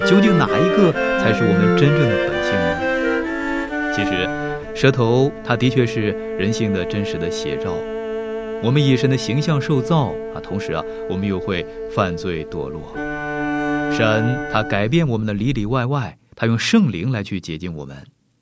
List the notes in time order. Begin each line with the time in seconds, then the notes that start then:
0.00 G3 G4 A#4 D5
0.21 F4 A4
0.45 C4 D#4 G4 D#5
0.68 A#3 D4
0.92 A3 C4 C5 F5
1.16 G3
1.37 F3 F4 A#4
1.60 A4
1.82 A#3 A#4 D5
2.07 C5
2.30 B3 D5 G5
2.56 D4
2.76 C4 E4 C5
3.02 A#4
3.23 C#4 A4 A5
3.68 D4 F#5
4.15 D3
4.59 A3 C#4 E5
12.94 D3 D4 F#5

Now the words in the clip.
究竟哪一个才是我们真正的本性呢？其实，舌头它的确是人性的真实的写照。我们以神的形象受造啊，同时啊，我们又会犯罪堕落。神他改变我们的里里外外，他用圣灵来去洁净我们。